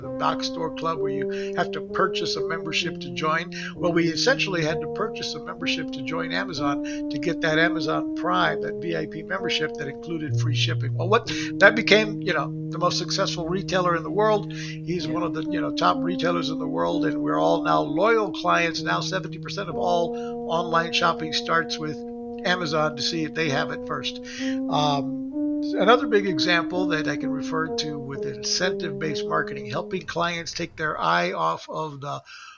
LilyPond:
\new Staff \with { instrumentName = "tuba" } { \time 4/4 \tempo 4 = 64 c'4 g4 gis8 g8 f4 | dis4 ais4 c'4 d'4 | dis'4 gis4 ais4 ais,4 | dis1 |
dis'8 d'8 c'4 d'4 dis'4 | dis4 ais2.~ | ais4 b4 c'4 d'4 | dis'8 d'8 c'8 ais8 gis8 g8 gis4 | }